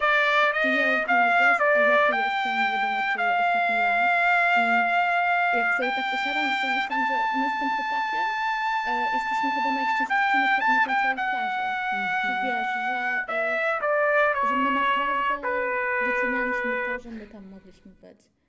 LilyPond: \new Staff \with { instrumentName = "trumpet" } { \time 4/4 \tempo 4 = 113 d''4 dis''4 f''4 d''4 | g''2 f''2~ | f''2. g''4~ | g''4 a''2.~ |
a''2. g''4 | a''8 g''8 fis''2.~ | fis''4 e''4 d''4 cis''4~ | cis''4 b'2. | }